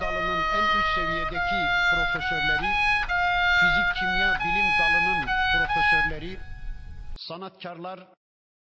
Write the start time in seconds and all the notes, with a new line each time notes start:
0.00 D#5
1.33 F5
2.19 F#5
2.62 G#5
3.08 F5
3.94 F#5
4.39 G#5
5.27 F#5
5.68 G#5